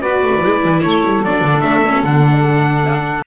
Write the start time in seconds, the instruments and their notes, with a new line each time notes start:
0.00 double bass B3, viola F#4, saxophone B4, trumpet D5
0.22 double bass A3
0.43 double bass G#3, viola E4
0.63 double bass E3
0.81 double bass A3, saxophone A4, trumpet C#5
1.04 double bass G3
1.22 double bass F#3, viola D4, trumpet D5
1.41 double bass D3
1.60 double bass A3, trumpet E5
1.86 viola C#4
2.02 double bass D3, viola D4, trumpet F#5